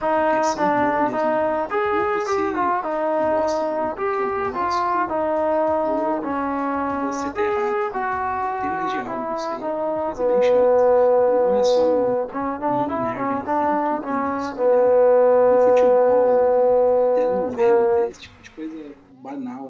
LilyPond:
\new Staff \with { instrumentName = "trombone" } { \time 4/4 \tempo 4 = 106 dis'4 d'4 dis'4 gis'4 | g'8 f'8 dis'2 g'4 | f'4 dis'2 cis'4~ | cis'4 gis'4 fis'2 |
e'4 dis'4 b2~ | b4.~ b16 cis'8 d'8 e'8 cis'8 d'16~ | d'8. cis'4 b2~ b16~ | b2. ais4 | }